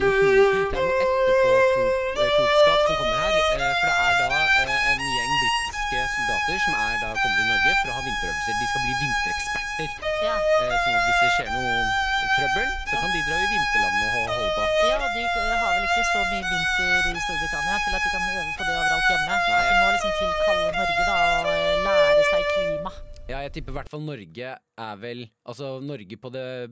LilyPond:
\new Staff \with { instrumentName = "violin" } { \time 4/4 \tempo 4 = 84 g'4 c''2 d''4 | dis''4 f''4 g''8 gis''8 ais''4 | gis''2 g''4 gis''4~ | gis''2 dis''4 f''4 |
g''2 gis''2 | dis''4 f''2 fis''4 | gis''2 fis''4 f''4 | dis''4 f''4 d''2 | }